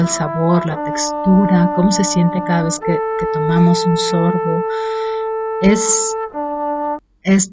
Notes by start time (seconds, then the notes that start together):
0.00 E4
0.74 D4
2.81 A4
6.32 D4